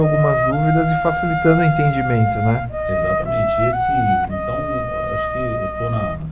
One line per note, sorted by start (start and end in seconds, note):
0.00 0.51 D#5
0.51 2.68 F5
2.69 3.23 D#5
3.25 3.72 E5
3.72 4.26 F#5
4.29 6.18 D#5